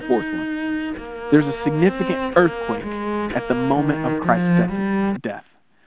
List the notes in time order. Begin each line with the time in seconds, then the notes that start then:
0.00 D#4
0.97 A#3
1.87 C4
2.32 A#3
2.83 G#3
3.32 A#3
3.75 D#3
4.24 F3
4.68 G3